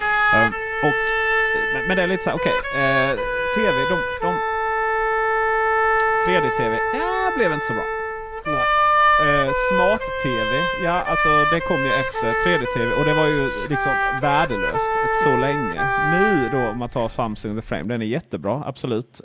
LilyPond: \new Staff \with { instrumentName = "oboe" } { \time 4/4 \tempo 4 = 114 gis'4 a'2.~ | a'8 b'8 cis''4 b'2 | a'1~ | a'1 |
d''2 b'4 c''4~ | c''4 d''4 c''4 a'4 | b'2 g'4 c''8 b'8 | a'2 g'2 | }